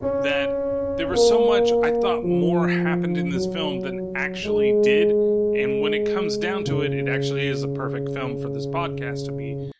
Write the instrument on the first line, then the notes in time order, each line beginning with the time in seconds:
tuba
0.01 C#4
1.13 A#3
2.22 F3
3.33 F#3
4.43 G#3
6.66 C#3